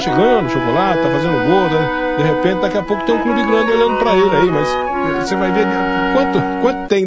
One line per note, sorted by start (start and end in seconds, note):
0.00 0.39 D#4
0.00 0.43 F#4
0.00 3.24 B4
0.00 0.41 F#5
0.39 0.80 E4
0.39 1.24 E4
0.39 1.22 G#5
0.84 1.24 E3
1.22 2.87 B3
1.22 2.84 D#4
1.22 2.84 F#5
2.84 3.65 E4
2.84 3.08 E4
2.84 3.65 G#5
3.08 3.26 D#4
3.25 3.44 C#4
3.25 3.86 C#5
3.44 3.65 B3
3.65 3.85 A#3
3.65 4.88 F#4
3.65 4.46 A#5
3.85 4.06 G#3
3.85 4.05 B4
4.05 4.47 F#3
4.05 4.25 C#5
4.26 4.46 A#4
4.46 4.89 B3
4.46 4.85 D#5
4.46 5.09 G#5
4.85 5.28 C#4
4.85 5.29 F4
4.85 5.26 C#5
5.11 6.89 F#5
5.26 6.89 F#3
5.26 6.89 C#4
5.26 6.88 A#4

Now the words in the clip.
chegando, chocolate, tá fazendo gol, tá- de repente daqui a pouco tem um clube grande olhando para ele aí, mas você vai ver quanto, quanto tem